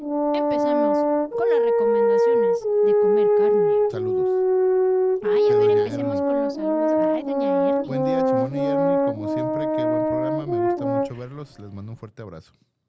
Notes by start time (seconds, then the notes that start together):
0.00 D4
1.31 A#4
2.61 G#4
3.92 F#4
5.21 G#4
5.90 C#4
6.54 D#4
7.19 C#4
7.85 C4
8.49 C#4
9.14 D#4
10.46 F4
10.77 C#4